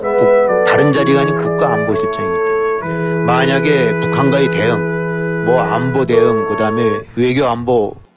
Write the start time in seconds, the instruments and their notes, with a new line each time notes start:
0.00 tuba G#3, trombone B3, horn B4, trumpet E5
0.47 tuba F#3, horn A4, trumpet D5
0.91 tuba E3, trombone E4, horn G#4, trumpet C#5
1.44 trumpet D5
1.90 tuba A3, horn A4, trumpet C#5
2.80 tuba E3, horn G#4, trumpet B4
6.08 tuba A3, horn A4, trumpet C#5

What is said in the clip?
국, 다른 자리가 아닌 국가안보실장이기 때문에. 네. 만약에 북한과의 대응, 뭐 안보 대응, 그 다음에 외교 안보